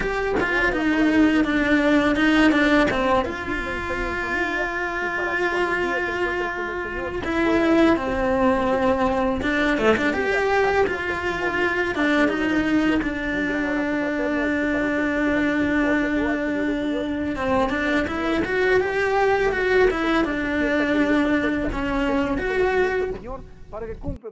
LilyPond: \new Staff \with { instrumentName = "cello" } { \time 4/4 \tempo 4 = 83 g'8 f'8 dis'4 d'4 dis'8 d'8 | c'8 f'2.~ f'8~ | f'2 e'4 c'4~ | c'4 d'8 a16 d'16 g'4 f'4~ |
f'8 d'8 dis'4 d'2~ | d'1 | c'8 d'8 e'8 fis'8 g'4 fis'8 e'8 | d'2 cis'4 fis'4 | }